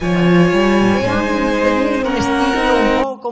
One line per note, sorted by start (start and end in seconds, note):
0.00 0.52 F3
0.00 1.03 F4
0.00 1.03 C#5
0.00 2.02 G#5
0.52 1.01 G3
1.01 2.02 G#3
1.01 2.04 D#4
1.01 2.04 C5
2.02 2.53 A#3
2.02 2.54 C#4
2.02 3.04 A#4
2.02 3.04 F#5
2.54 3.04 C4
2.54 3.04 D#4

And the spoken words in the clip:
hermanos, que han tenido un estilo un poco